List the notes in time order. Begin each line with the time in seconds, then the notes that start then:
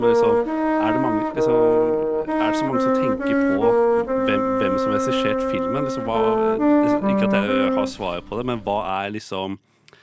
0.00 A#3
0.44 D#4
1.33 D#3
2.26 D#4
2.71 C4
3.18 C#4
3.59 A#3
4.05 C4
6.12 A3
6.57 D4
7.00 G3
7.45 C4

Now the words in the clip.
Men liksom, er, det mange, liksom, er det så mange som tenker på hvem, hvem som har regissert filmen? Liksom, hva, ikke at jeg har svaret på det, men hva er liksom